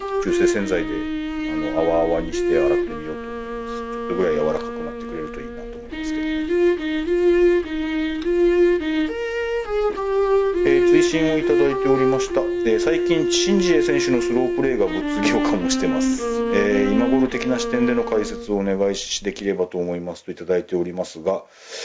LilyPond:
\new Staff \with { instrumentName = "viola" } { \time 4/4 \tempo 4 = 104 g'8 f'8 dis'2. | f'4 ais2.~ | ais2~ ais16 dis'4 f'8 dis'16~ | dis'16 f'4 dis'4 f'4 dis'8 ais'16~ |
ais'8. gis'8 g'4 f'4 dis'8 f'16~ | f'16 g'4 f'2~ f'8.~ | f'4.~ f'16 dis'16 d'4 c'4 | ais4 c'4 ais2 | }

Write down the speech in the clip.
中性洗剤であの、泡泡にして洗ってみようと思います。ちょっとぐらい柔らかくなってくれるといいなと思いますけどね。えー追伸をいただいておりました。えー最近、シンジエ選手のスロープレーが物議を醸してます。えー今頃的な視点での解説をお願いしできればと思いますといただいておりますが、